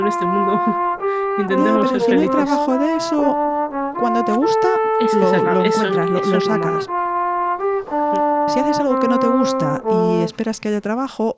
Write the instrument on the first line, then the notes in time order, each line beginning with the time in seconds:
trombone
0.00 F4
0.99 G4
1.48 C4
1.97 A#3
2.22 C4
2.45 D4
2.68 E4
3.21 D4
3.70 C#4
3.94 F4
4.42 A4
5.88 G4
6.87 F4
7.59 G4
7.90 D4
8.86 C4
9.81 A3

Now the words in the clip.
en este mundo, Ya, intentemos pero ser si no hay trabajo de eso, cuando te gusta, Es lo, esa es la- lo encuentras, lo, eso sacas. Si haces algo que no te gusta y esperas que haya trabajo,